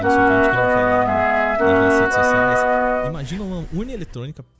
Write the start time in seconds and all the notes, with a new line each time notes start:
0.00 A#3 C#4 F#4 F#5
0.28 E5
0.52 B3 D#5
1.05 G#3 G#4 E5
1.56 A#3 C#4 F#4
2.09 B3 D#5